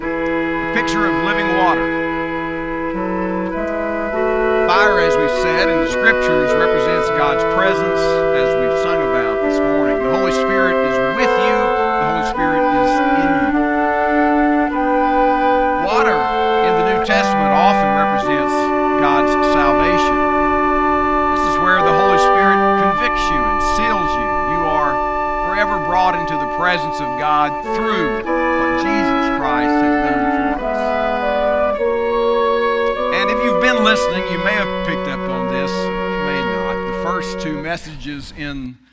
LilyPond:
<<
  \new Staff \with { instrumentName = "flute" } { \time 4/4 \tempo 4 = 51 b'2. e''4~ | e''4 dis''4 e''2~ | e''4. fis''4 g''4 fis''8~ | fis''8 g''4 fis''4 g''4 a''8~ |
a''2~ a''8 g''4 a''8~ | a''1 | gis''4 fis''4 e''8 d''8 cis''4 | d''4 cis''2. | }
  \new Staff \with { instrumentName = "oboe" } { \time 4/4 gis'2~ gis'8 a'8 b'4~ | b'1~ | b'8 c''2 b'4 a'8~ | a'8 b'4 c''4 d''4.~ |
d''1~ | d''2.~ d''8 cis''8 | d''8 e''8 a'4 b'4 cis''4~ | cis''8 b'4. ais'2 | }
  \new Staff \with { instrumentName = "clarinet" } { \time 4/4 e'2.~ e'8 fis'8 | gis'8 fis'16 e'16 fis'8 a'4 g'4.~ | g'4. a'4 d'4.~ | d'4. a'4 b'4 fis'8~ |
fis'2~ fis'8 g'4 fis'8~ | fis'1 | e'4 d'8 cis'8 b4 fis'4~ | fis'1 | }
  \new Staff \with { instrumentName = "bassoon" } { \time 4/4 e2~ e8 fis8 gis8 a8 | b4 b,4 e4. e'8 | d'8 c'4 b8 a8 b8 cis'8 d'8~ | d'8 b4 a4 g4 d'8~ |
d'2~ d'8 b8 g8 d'8~ | d'2.~ d'8 a8 | b8 cis'8 d'4 gis4 ais4 | b4 fis2. | }
>>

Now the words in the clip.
a picture of living water. Fire, as we've said in the scriptures, represents God's presence, as we've sung about this morning. The Holy Spirit is with you, the Holy Spirit is in you. Water in the New Testament often represents God's salvation. This is where the Holy Spirit convicts you and seals you. You are forever brought into the presence of God through what Jesus Christ has done for us. And if you've been listening, you may have picked up on this, and you may not. The first two messages in